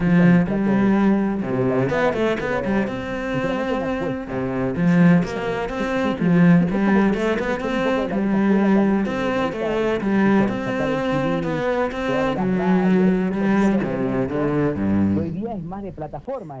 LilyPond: \new Staff \with { instrumentName = "cello" } { \time 4/4 \tempo 4 = 126 f4 g2 c4 | b8 a8 b8 g8 c'2~ | c'4 c4 f4 ais4 | c'4 f4 g4 a8 b8 |
c'4 g2 c'4 | a4 g4 c'2 | b4 c'4 fis2 | g4 c4 d4 g,4 | }